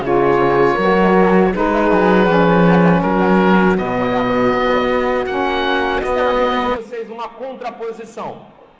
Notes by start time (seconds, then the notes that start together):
0.00 C#3 F4 G#4 C#5
0.74 F#3 F#4 A#4
1.50 G#3 D#4 G#4 B4
1.91 F#3
2.26 F3 C#4
3.02 F#3 F#4 A#4
3.75 B2 B3 D#5
4.53 B3
5.26 A#3 C#4 F#5
6.02 B3 D#5